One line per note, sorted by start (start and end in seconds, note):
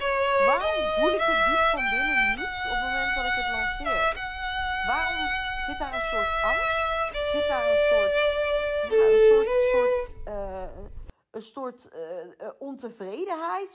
0.00 0.59 C#5
0.60 1.19 D#5
1.19 1.77 E5
1.77 2.36 G5
2.37 3.84 F#5
3.84 4.14 E5
4.16 5.92 F#5
5.92 7.11 E5
7.13 8.89 D5
8.89 9.47 A4
9.47 10.06 B4